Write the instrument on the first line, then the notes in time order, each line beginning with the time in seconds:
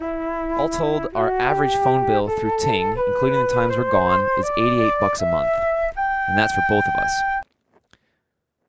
flute
0.00 E4
1.12 F#4
1.47 G4
2.26 A4
2.96 B4
3.69 C5
4.42 D5
5.18 E5
5.95 G5